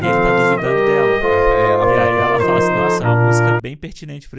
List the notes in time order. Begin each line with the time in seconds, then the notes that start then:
0.00 F3 C4 A4 F5
0.57 G3 G4 A#4 D#5
1.21 A3 F4 C5
1.80 A#3 D5
2.12 A#4
2.39 F3 D#4 C5
2.73 A4
3.01 A#2 D4 F4 A#4